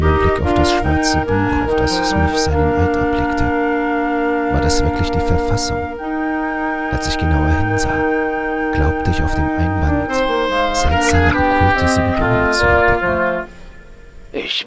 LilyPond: <<
  \new Staff \with { instrumentName = "flute" } { \time 4/4 \tempo 4 = 143 dis''4 f''4 g''4 gis''4 | g''2 f''2~ | f''1~ | f''2~ f''16 g''4.~ g''16~ |
g''1~ | g''1~ | g''4 f''2 g''4 | dis''2 d''4 c''4 | }
  \new Staff \with { instrumentName = "oboe" } { \time 4/4 ais'1~ | ais'1~ | ais'1~ | ais'1~ |
ais'1~ | ais'1 | c''2 ais'8 gis'8 g'4~ | g'4 f'2. | }
  \new Staff \with { instrumentName = "clarinet" } { \time 4/4 g'4 f'4 dis'4 d'4 | dis'2 d'2~ | d'1~ | d'2~ d'16 dis'4.~ dis'16~ |
dis'1~ | dis'1~ | dis'2 d'2 | c'2 ais4 a4 | }
  \new Staff \with { instrumentName = "bassoon" } { \time 4/4 dis'4 d'4 dis'4 ais4 | dis8 f8 g8 dis8 ais2~ | ais1~ | ais2~ ais16 dis'4.~ dis'16~ |
dis'2~ dis'16 dis4.~ dis16~ | dis2 dis'4. d'8 | c'8 ais8 gis4 ais4 b4 | c'4 a4 ais4 f4 | }
>>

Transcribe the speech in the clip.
mein Blick auf das schwarze Buch, auf das Smith seinen Eid ablegte. War das wirklich die Verfassung? Als ich genauer hinsah, glaubte ich auf dem Einband seltsame okkulte Symbole zu entdecken. Ich